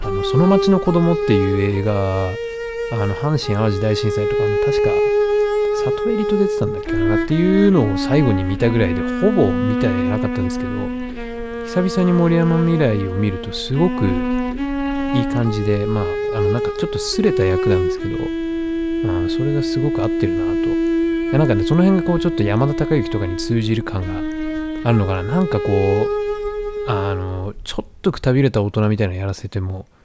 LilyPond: \new Staff \with { instrumentName = "viola" } { \time 4/4 \tempo 4 = 70 g'4 gis'4 ais'2 | gis'1 | e'8 dis'8 cis'4 b2~ | b4 ais2. |
b4 cis'4 gis'2 | fis'4 e'2.~ | e'1 | dis'4 gis'2. | }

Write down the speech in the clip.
あのその町の子供っていう映画あの阪神・淡路大震災とかあの確か里襟と出てたんだっけかなっていうのを最後に見たぐらいでほぼ見てなかったんですけど久々に森山未来を見るとすごくいい感じでまああのなんかちょっとすれた役なんですけどあそれがすごく合ってるなと。なんかねその辺がこうちょっと山田孝之とかに通じる感があるのかな。なんかこうあのちょっとくたびれた大人みたいなのやらせても